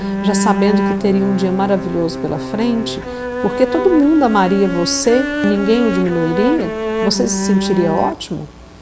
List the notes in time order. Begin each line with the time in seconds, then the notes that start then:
0.00 G3
0.98 C3
3.03 B3
4.03 C#4
5.08 D4
5.55 C#4
6.08 B3
6.61 A3
7.12 G3